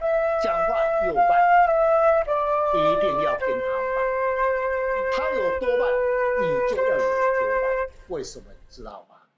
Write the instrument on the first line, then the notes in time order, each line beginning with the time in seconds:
flute
0.00 E5
1.14 F5
1.67 E5
2.26 D5
3.40 C5
5.61 B4
6.76 C5